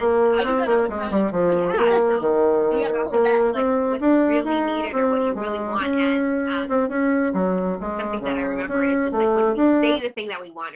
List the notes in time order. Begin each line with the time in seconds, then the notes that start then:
0.00 A#3
0.43 C4
0.66 A#3
0.89 G#3
1.10 G3
1.31 F3
1.77 A#3
2.20 D#3
3.11 A#3
3.54 C4
4.00 D4
4.44 D#4
4.92 C4
5.34 G#3
5.79 C#4
6.68 C4
6.88 C#4
7.33 F#3
7.80 G#3
8.20 C#3
8.68 C#4
9.11 A3
9.55 D4